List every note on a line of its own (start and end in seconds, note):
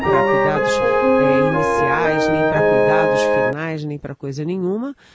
0.00 0.54 G3
0.00 0.13 G4
0.00 0.55 C#5
0.00 0.50 A#5
0.13 0.25 F4
0.26 0.51 G4
0.52 0.80 G#3
0.52 1.52 G#4
0.52 1.53 C5
0.52 2.04 G#5
0.80 1.01 A#3
1.01 1.51 C4
1.51 1.76 C#4
1.51 2.02 F4
1.51 2.54 A#4
1.78 2.03 A#3
2.02 3.53 D#4
2.02 2.28 D#4
2.02 2.53 G5
2.28 2.53 D#3
2.53 3.53 G#3
2.53 3.53 C5
2.53 3.53 G#5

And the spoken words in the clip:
Para cuidados é, iniciais, nem para cuidados finais, nem para coisa nenhuma.